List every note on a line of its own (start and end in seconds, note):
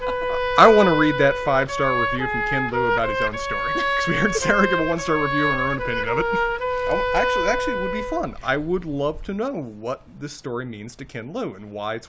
0.00 1.65 B4
1.67 2.19 C#5
2.19 2.72 G#4
2.72 2.99 A#4
3.02 3.30 C5
3.32 4.40 C#5
4.40 4.95 C5
4.97 5.78 C#5
5.78 6.06 B4
6.06 6.59 A#4
6.59 8.24 B4